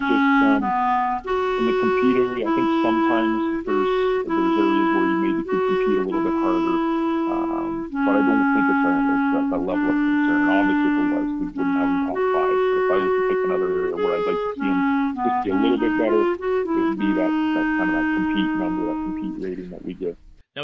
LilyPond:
\new Staff \with { instrumentName = "clarinet" } { \time 4/4 \tempo 4 = 99 cis'4 b4 fis'2 | e'2 fis'4 e'4~ | e'4 fis'4 e'2~ | e'4 cis'2. |
d'2. cis'4 | fis'2. gis'4 | cis'4 b8 cis'8 dis'8 f'8 fis'8 e'8 | dis'1 | }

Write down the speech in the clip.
just, um, in the compete area, I think sometimes there's, there's areas where you maybe could compete a little bit harder. Um, but I don't think it's a, it's at that level of concern. Obviously, if it was, we wouldn't have him top five. But if I was to pick another area where I'd like to see him just be a little bit better, it would be that, that kind of that compete number, that compete rating that we give. Now